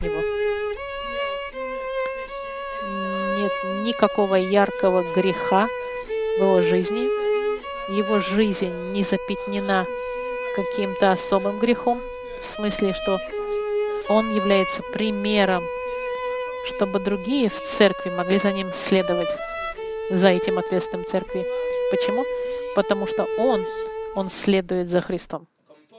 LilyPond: \new Staff \with { instrumentName = "violin" } { \time 4/4 \tempo 4 = 79 gis'4 cis''4 c''4 cis''4~ | cis''2 b'2 | a'4 gis'4 cis''4 b'4~ | b'1~ |
b'8 dis''4 gis'4 cis''4 b'8~ | b'2. cis''4~ | cis''4 d''8 e''8 a'2 | b'2 a'2 | }